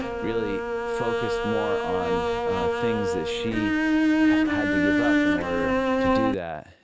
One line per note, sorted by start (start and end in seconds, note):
0.00 3.52 A#3
3.52 4.46 D#4
4.46 5.40 D4
5.41 6.34 C4